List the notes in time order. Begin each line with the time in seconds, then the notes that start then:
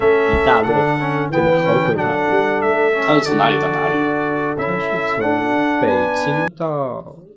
0.00 A3 C#4 A4 E5
0.63 D3 D4 F#5
1.00 C#4
1.29 E3 B3 B4 G5
1.62 C#4
1.94 F#3 D4 A4 F#5
2.30 G3
2.61 A3 E5
2.93 C#4
3.25 D3 F#4 D5
3.90 D4
4.57 C#4 E4 E5
5.20 D4 F#5
5.85 B3 B4 G#5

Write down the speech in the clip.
一大摞，真的好可怕。他是从哪里到哪里啊？他是从北京到，